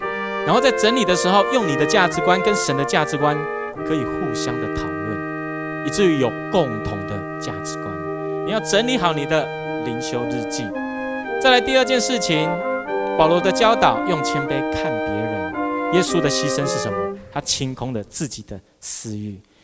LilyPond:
<<
  \new Staff \with { instrumentName = "trumpet" } { \time 4/4 \tempo 4 = 112 d''4 c''4 d''4 dis''4 | f''4 d''2 dis''4~ | dis''1~ | dis''1 |
g''1 | gis''4 g''4 f''2 | g''2 f''4 g''4~ | g''4 f''4 dis''4 d''4 | }
  \new Staff \with { instrumentName = "horn" } { \time 4/4 ais'4 c''4. ais'4. | c''4 ais'2.~ | ais'1~ | ais'2. g'4 |
ais'1 | c''4 g'4 c''2 | b'4 c''4~ c''16 ais'4.~ ais'16~ | ais'4 b'4 c''4. b'8 | }
  \new Staff \with { instrumentName = "trombone" } { \time 4/4 g'4 f'2 g'4 | f'4. g'8 gis'4 g'4~ | g'1~ | g'1 |
dis'1~ | dis'2. d'8 c'8 | d'4 dis'4 f'4 dis'4~ | dis'4 f'4 g'4 gis'8 g'8 | }
  \new Staff \with { instrumentName = "tuba" } { \time 4/4 g4 a4 ais4 dis4 | a4 ais2 dis4~ | dis1~ | dis1~ |
dis2 dis'4 d'4 | c'4 ais4 gis2 | g4 c'4 d'4 dis'4~ | dis'4 d'4 c'4 f8 g8 | }
>>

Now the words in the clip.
然后在整理的时候，用你的价值观跟神的价值观可以互相的讨论，以至于有共同的价值观。你要整理好你的灵修日记。再来第二件事情，保罗的教导用谦卑看别人，耶稣的牺牲是什么？他清空了自己的私欲。